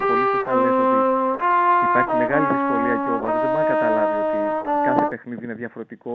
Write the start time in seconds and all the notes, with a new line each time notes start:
0.00 G4
0.46 C4
1.39 F4
2.07 D#4
2.30 C#4
3.26 D#4
4.65 D4